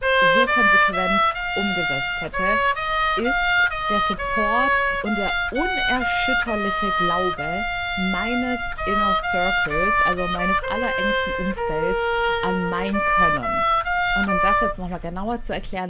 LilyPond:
\new Staff \with { instrumentName = "oboe" } { \time 4/4 \tempo 4 = 130 c''4 d''4 e''4 f''4~ | f''4 cis''4 dis''4 f''4 | dis''4 cis''2 f''4 | fis''4 f''4 dis''2 |
f''2. dis''4 | f''4 d''4 dis''8 d''8 c''4~ | c''4 ais'2. | d''4 e''4 f''4 d''4 | }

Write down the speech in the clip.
so konsequent umgesetzt hätte, ist der Support und der unerschütterliche Glaube meines Inner Circles, also meines allerengsten Umfelds an mein Können. Und um das jetzt nochmal genauer zu erklären,